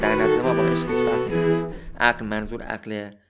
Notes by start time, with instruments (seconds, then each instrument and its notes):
0.00 cello D#3, violin F#4 B4, viola F#4
0.22 violin A4
0.41 cello E3, viola B3, violin E4 G4
0.86 cello B2, violin F#4 A4
1.29 cello E3, violin E4 G#4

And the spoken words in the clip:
در نزد ما با عشق هیچ فرقی نداره. عقل منظور عقل